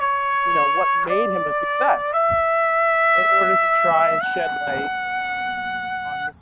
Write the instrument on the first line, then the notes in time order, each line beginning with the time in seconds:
trumpet
0.00 C#5
1.09 D5
2.13 E5
4.21 F#5